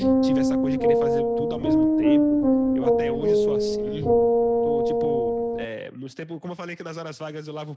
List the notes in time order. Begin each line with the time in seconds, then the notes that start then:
0.00 C4
0.80 A#3
1.63 D#4
2.03 D4
2.42 C4
2.82 A#3
3.20 G#3
4.05 A#3